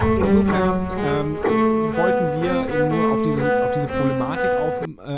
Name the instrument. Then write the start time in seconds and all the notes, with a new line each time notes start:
double bass
0.00 A3
0.24 G3
0.51 F#3
0.96 G#3
1.48 A3
1.94 B3
2.44 C4
2.69 B3
2.91 A3
3.39 B3
3.88 C4
4.34 B3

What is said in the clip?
Insofern ähm, wollten wir eben nur auf diese, auf diese Problematik auf, äh,